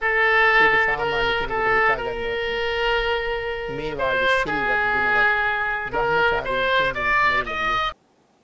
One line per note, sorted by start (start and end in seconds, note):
0.01 0.98 A4
0.98 1.47 A#4
1.49 1.97 A4
1.97 3.95 A#4
3.98 4.46 C5
4.46 5.92 G#4
5.92 6.41 A#4
6.44 6.94 C5
6.94 7.44 D5
7.45 7.92 D#5